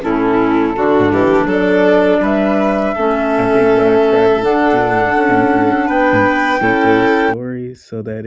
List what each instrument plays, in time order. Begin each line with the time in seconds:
0.00 bassoon A2, clarinet C#4, violin E4, flute A4
0.76 bassoon D3, clarinet D4, violin F#4
1.11 bassoon E3, violin G4
1.45 bassoon F#3, violin A4
1.52 flute D5
2.20 bassoon G3, violin B4, flute E5
2.94 bassoon A3, clarinet C#4, violin A4
4.42 bassoon D4, clarinet D4, flute F#5
5.15 bassoon C#4
5.86 bassoon B3, violin B4, flute G5
6.60 bassoon C#4, clarinet E4, violin A4